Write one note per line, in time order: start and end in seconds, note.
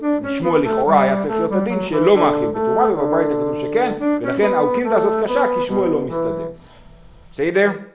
0.00 0.21 D4
0.22 0.41 C#4
0.41 0.62 B3
0.63 0.84 A3
0.86 1.27 G3
1.27 1.48 A3
1.49 1.68 G3
1.68 1.89 F#3
1.91 2.12 E3
2.12 2.52 D3
2.52 2.93 A3
2.93 3.98 D3
3.99 4.20 D4
4.23 4.39 C#4
4.39 4.81 B3
4.83 5.25 A3
5.26 5.67 B3
5.67 6.08 B2
6.08 6.50 E3